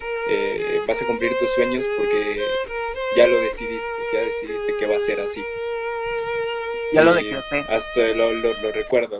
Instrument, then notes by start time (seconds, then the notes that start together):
violin
0.00 A#4
0.58 G#4
0.89 A#4
1.19 C5
1.77 G#4
2.36 C5
2.66 A#4
2.94 C5
3.56 A#4
4.46 G#4
5.35 A#4
7.10 D#5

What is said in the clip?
eh, vas a cumplir tus sueños porque ya lo decidiste, ya decidiste que va a ser así. Ya lo decreté. Hasta lo, lo, lo recuerdo,